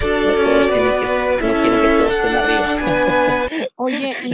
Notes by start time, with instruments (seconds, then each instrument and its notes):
0.00 cello D4, viola F#4, violin A4 D5
0.37 cello C#4
0.69 cello B3, violin B4
1.40 cello C#4, viola E4, violin A4 E5
2.07 viola D4, cello D4, violin F#5
2.77 cello B3, violin B4 G#5